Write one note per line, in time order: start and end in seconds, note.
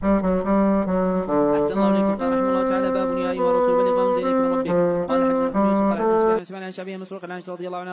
0.02 0.22 G3
0.22 0.43 F#3
0.44 0.86 G3
0.86 1.26 F#3
1.26 1.69 D3
1.74 2.17 G3
2.17 3.36 C4
3.36 4.21 B3
4.21 4.64 C4
4.66 5.07 F3
5.07 5.50 C4
5.53 5.96 G3
5.97 6.39 A3